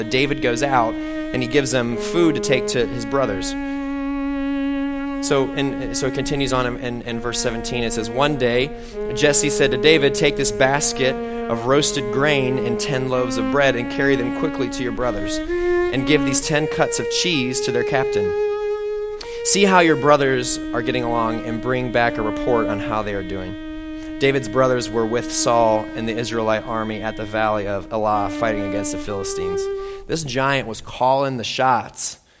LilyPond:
\new Staff \with { instrumentName = "viola" } { \time 4/4 \tempo 4 = 64 dis'2 gis4 cis'4~ | cis'2.~ cis'8 ais8~ | ais4. gis2 ais8~ | ais8 gis4. c'8 cis'4. |
dis'8 f'8 cis'8 ais'4 gis'4.~ | gis'8 ais'4 dis'2 d'8~ | d'8 dis'2.~ dis'8~ | dis'2 d'4 g'4 | }